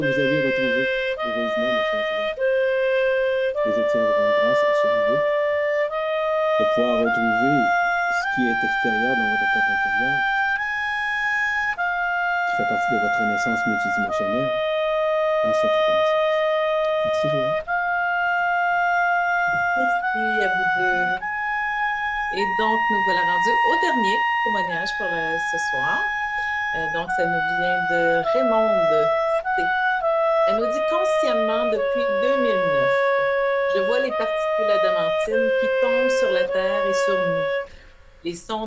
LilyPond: \new Staff \with { instrumentName = "clarinet" } { \time 4/4 \tempo 4 = 51 c''4 dis''4 c''4 d''4~ | d''4 dis''4 f''4 g''4~ | g''4 gis''4 f''2 | dis''2. f''4~ |
f''4 fis''4 gis''4 ais''4~ | ais''4 gis''2 fis''4 | e''4 fis''8 e''8 dis''4 cis''4~ | cis''4 dis''4 c''4 cis''4 | }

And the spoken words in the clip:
vous avez retrouvé heureusement, ma chère Joël. Et je tiens à vous rendre grâce à ce niveau, de pouvoir retrouver ce qui est extérieur dans votre propre intérieur, qui fait partie de votre naissance multidimensionnelle, dans cette connaissance. Merci, Joël. Merci à vous deux. Et donc, nous voilà rendus au dernier témoignage pour ce soir. Euh, donc, ça nous vient de Raymond elle nous dit consciemment depuis 2009, je vois les particules adamantines qui tombent sur la terre et sur nous. Les sons